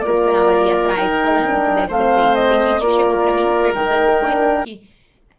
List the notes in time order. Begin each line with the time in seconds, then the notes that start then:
0.00 A#3 F4 A#4 D5
0.95 D#4 G5
1.43 D4
1.87 A3 C4 C5 F5
2.35 D#5
2.79 A#3 F4 A#4 D5
3.74 D#3 D#4 G5
4.20 D4